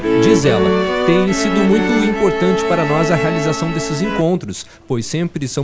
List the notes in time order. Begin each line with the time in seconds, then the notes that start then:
0.00 A2 C#4 E4 A4
0.41 F#3 A3 F#4 D5
0.86 B3
1.27 A3 C#4 A4 E5
1.50 G3
1.69 F#3 D4 F#5
1.91 G3
2.11 A3 C#4 E5
4.02 G#3 B4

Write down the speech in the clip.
Diz ela, tem sido muito importante para nós a realização desses encontros, pois sempre são